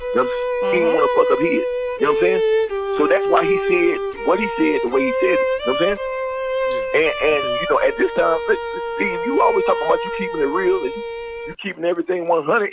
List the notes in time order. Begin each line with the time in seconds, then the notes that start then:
0.00 B4
1.98 A4
2.69 G4
4.16 A#4
4.91 C5
5.59 D5
5.96 C5
7.03 D5
7.74 A#4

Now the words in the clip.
You know what I'm saying? He didn't mm-hmm. want to fuck up his. You know what I'm saying? So that's why he said what he said the way he said it. You know what I'm saying? Yeah. And and you know, at this time, look, look, Steve, you always talking about you keeping it real, and you, you keeping everything one hundred.